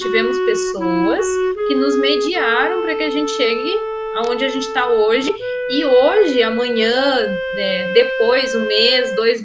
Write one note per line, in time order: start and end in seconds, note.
0.00 0.75 F#4
0.77 1.15 E4
1.15 1.53 F#4
1.54 2.31 G#4
2.32 5.39 A4
5.39 6.91 B4
6.91 9.22 C5